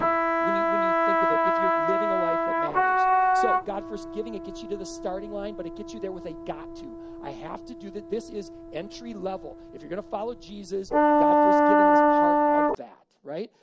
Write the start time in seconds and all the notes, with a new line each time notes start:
0.00 E4
2.74 F#4
3.62 E4
10.92 D4